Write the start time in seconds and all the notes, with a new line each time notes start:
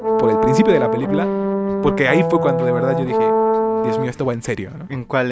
0.00 A3
1.04 G3
2.03 E3
3.08 A3